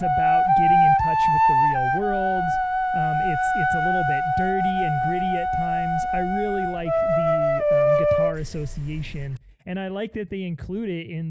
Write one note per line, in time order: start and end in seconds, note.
0.00 0.47 F#5
0.47 0.98 G5
0.98 1.74 A5
1.74 1.99 G5
1.99 6.82 F#5
6.84 7.59 E5
7.59 8.36 D5